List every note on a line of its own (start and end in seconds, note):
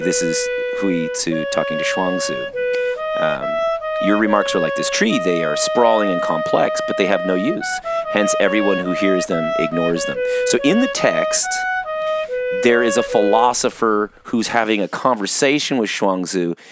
0.00 1.24 B4
1.30 2.53 C#5
2.53 2.96 B4
2.96 3.38 D#5
3.39 3.80 E5
3.80 4.22 D#5
4.24 5.08 C#5
5.08 7.59 D#5
7.59 7.80 F#5
7.83 8.04 E5
8.04 8.43 D#5
8.43 8.83 C#5
8.83 9.26 D#5
9.29 9.71 E5
9.71 9.92 D#5
9.94 10.15 C#5
10.15 10.57 B4
10.57 10.95 C#5
10.95 11.38 D#5
11.42 11.84 F#5
11.84 12.26 D#5
12.28 12.69 B4
12.69 13.09 C#5
13.09 13.51 B4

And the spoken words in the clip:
This is Hui Tzu talking to Zhuangzi. Um, Your remarks are like this tree. They are sprawling and complex, but they have no use. Hence, everyone who hears them ignores them. So, in the text, there is a philosopher who's having a conversation with Zhuangzi,